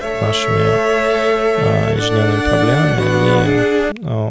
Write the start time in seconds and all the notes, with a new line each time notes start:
0.00 A3 A4 C#5 E5
1.94 D4 D5 F#5
2.97 B3 D4 F#4
3.45 D4 G#4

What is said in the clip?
нашими э, ежедневными проблемами, они э,